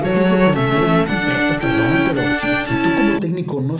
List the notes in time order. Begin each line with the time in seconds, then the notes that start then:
0.00 F#3 F#4 A4 C#5
0.53 A3 C#4 E5
1.05 D4 F#5
1.60 C#4 E4 G5
2.14 D4 F#5
2.41 G5
2.65 C#4 E4 A5